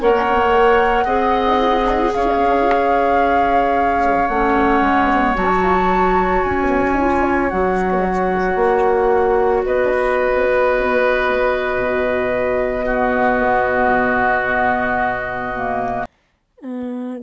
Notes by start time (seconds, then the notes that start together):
0.00 A#3 A#4 C#5 F#5
1.04 C4 G#4 D#5
2.14 C#4 C#5 F5
4.27 A3 C#4 F#5
4.81 G#3
5.34 F#3 F#4 A5
6.43 C#4 G#5
6.97 F4
7.48 F#3 F#4 F#5
8.55 A#3
9.65 B3 B4 D#5
11.77 B2
12.85 B3 F#4
15.54 A#3